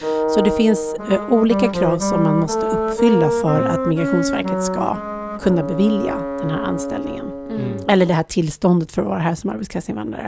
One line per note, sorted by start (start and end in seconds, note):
0.00 0.97 D#3
0.97 1.46 G#3
1.49 1.73 G3
1.73 1.97 F3
1.98 2.46 G3
2.46 2.95 A3
2.96 3.45 A#3
3.45 3.94 C4
3.95 4.43 C#4
4.43 4.90 F#3
4.90 5.39 G#3
5.40 8.10 C#3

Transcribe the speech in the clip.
Så det finns eh, olika krav som man måste uppfylla för Mm. att Migrationsverket ska kunna bevilja den här anställningen. Mm. Eller det här tillståndet för att vara här som arbetskraftsinvandrare.